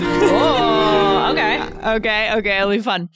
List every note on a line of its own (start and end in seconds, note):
0.00 0.54 A#2
0.00 0.57 D4
0.00 0.54 F4
0.00 0.57 A#4
0.54 1.66 D#3
0.54 1.71 A#3
0.54 1.66 D#4
0.54 1.69 G4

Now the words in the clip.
Oh, okay. okay, okay, it'll be fun.